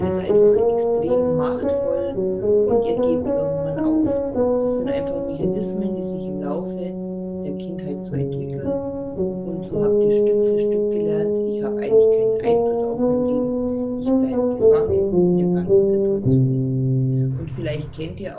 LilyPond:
\new Staff \with { instrumentName = "tuba" } { \time 4/4 \tempo 4 = 111 fis8 gis8 ais4 b4 cis'4 | fis8 gis8 ais8 b8 cis'4 dis'8 cis'8 | b4 cis'4 fis2~ | fis2. cis4 |
cis'4 fis4 gis2~ | gis2 a4 ais4 | b2 c'8 b8 a8 g8 | f4 g4 c2 | }